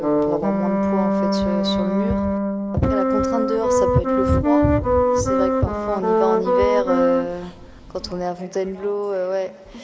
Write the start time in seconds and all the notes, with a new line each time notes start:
0.00 D3
0.41 G3
2.80 C4
3.60 B3
4.03 C4
4.41 D4
4.82 B3
5.24 C4
5.64 G#3
6.00 A3
6.43 B3
6.85 C4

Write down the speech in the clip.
pour avoir moins de poids en fait sur le mur. Après, la contrainte dehors, ça peut être le froid. C'est vrai que parfois on y va en hiver euh, quand on est à Fontainebleau, euh, ouais.